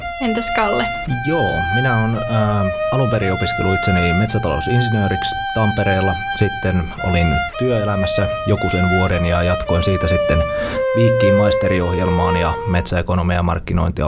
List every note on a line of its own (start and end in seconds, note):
0.00 1.07 F5
1.08 2.14 G5
2.14 3.21 D#5
3.21 4.28 F5
4.28 6.96 G5
6.97 7.51 F5
7.53 8.57 D#5
8.57 9.10 F5
9.11 9.65 D#5
9.66 10.73 D5
10.73 11.80 C5
11.80 12.87 A#4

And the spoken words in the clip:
Entäs Kalle? Joo, minä olen äh, alun perin opiskellut itseni metsätalousinsinööriksi Tampereella. Sitten olin työelämässä joku sen vuoden ja jatkoin siitä sitten Viikkiin maisteriohjelmaan ja metsäekonomia ja markkinointia